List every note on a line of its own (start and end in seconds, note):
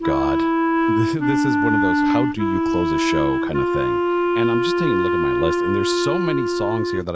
0.00 1.17 E4
1.17 2.34 D4
2.35 3.51 E4
3.51 7.04 F4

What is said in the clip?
God. This is one of those how do you close a show kind of thing. And I'm just taking a look at my list, and there's so many songs here that